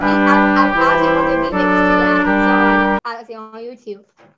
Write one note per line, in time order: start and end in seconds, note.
0.00 0.73 G3
0.00 0.74 D4
0.00 1.51 G4
0.00 0.75 B4
0.73 1.48 E3
0.73 1.49 E4
0.73 1.51 C5
1.51 2.26 F#3
1.51 2.99 D4
1.51 2.25 A4
1.51 2.24 D5
2.24 2.99 G3
2.24 2.99 G4
2.24 2.99 A#4